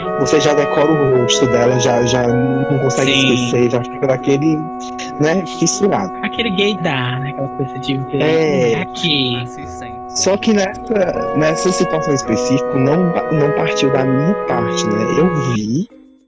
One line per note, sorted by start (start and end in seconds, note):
0.00 1.13 F#3
0.00 1.11 F#4
0.00 1.12 A4
0.00 1.12 D#5
1.12 2.23 G#3
1.12 1.70 E4
1.12 2.24 B4
1.12 1.67 E5
1.67 2.24 D#4
1.67 2.23 G#5
2.23 3.33 A#3
2.23 2.79 C#4
2.23 3.36 C#5
2.23 3.33 F#5
2.80 13.35 F#4
3.33 11.11 B3
3.33 11.12 B4
3.33 11.11 D#5
11.12 12.23 A#3
11.12 12.23 C#5
11.12 12.25 C#5
12.25 12.78 B3
12.25 15.56 B4
12.25 14.48 D#5
12.78 13.34 A#3
13.34 13.90 G#3
13.34 15.56 G#4
13.91 14.47 F#3
14.48 15.56 F3
14.48 15.56 C#5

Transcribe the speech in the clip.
você já decora o rosto dela, já, já não consegue Sim. esquecer, já fica daquele, né, fissurado. Aquele gaydar, né? Aquela coisa de ver. É. Aqui. Só que nessa, nessa situação específica não, não partiu da minha parte, né? Eu vi